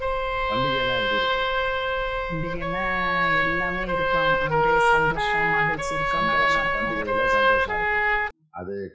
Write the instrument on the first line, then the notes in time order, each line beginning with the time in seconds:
oboe
0.00 C5
2.60 C#5
3.87 C5
4.50 A#4
5.15 G#4
5.77 C#5
7.06 C5
7.67 G#4